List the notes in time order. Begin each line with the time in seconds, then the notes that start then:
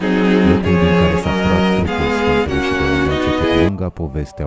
0.00 F#3 C4 D#4 G#4
0.61 F3 C#4 G#4 C#5
1.22 F#3 A#4 D#5
1.85 G#3 B3 G#4 F5
2.45 A#3 C#4 F#4 F#5
3.06 B3 D#4 D#5
3.40 E4 G#4